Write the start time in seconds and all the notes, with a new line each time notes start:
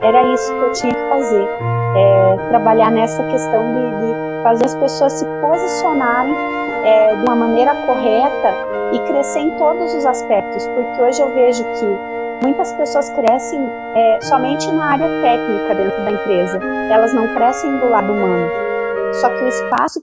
0.00 A3 F4 C5 F5
0.44 C4
0.78 A#3 D4 A#4
1.19 D#4
1.58 A#2 F4
2.35 D#3 D#4 G5
5.49 A#3 D4 F5
5.92 C4 D#4
6.28 D4 F4
6.69 A#3 D4
7.07 D#4 G5
7.51 D4
7.88 C4 C5
8.29 A#3
8.68 G#3 F5
9.45 A#3 D4 A#4
14.20 D#3 D#4 G5
14.99 D#4 A#4 D#5
15.79 C#4
16.60 C4 G#4 G#5
17.35 C#4 C#5 F5
17.78 C4
18.16 A#3 A#4
18.53 G#3
18.92 G3 D#5